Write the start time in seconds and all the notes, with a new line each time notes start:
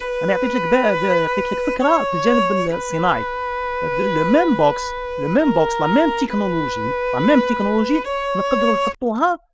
0.00 B4
1.80 C#5
2.71 B4
5.38 A#4
6.28 B4
8.04 C#5